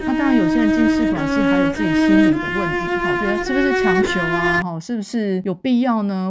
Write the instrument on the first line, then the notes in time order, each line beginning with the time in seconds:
cello
0.00 D#4
1.16 C#4
1.76 D#4
2.32 F4
3.45 F#4
4.06 F4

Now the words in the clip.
那当然有些人进试管是还有自己心理的问题，哈，觉得是不是强求啊，哈，是不是有必要呢？